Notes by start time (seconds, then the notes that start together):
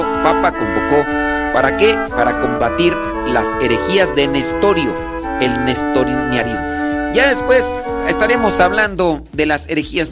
0.00 A3 C#4 E4 A4
0.50 E4 A4 E5
0.56 C#4
1.02 D4 F#5
1.56 A3 C#4 E5
1.82 G4
2.08 B3 D4 F#4 D5
2.34 A3
2.61 G#3 E4 B4
3.11 A3 A4 C#5
3.64 D3 F#4 B4
4.17 E3 E4 G#4
5.22 C#4 A4 G5
5.73 D4 F#5
6.26 D3
6.76 D4
7.30 B3 B4
7.82 A#3 C#4 C#5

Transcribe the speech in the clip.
Papa, convocó ¿para qué? Para combatir las herejías de Nestorio, el nestorianismo. Ya después estaremos hablando de las herejías.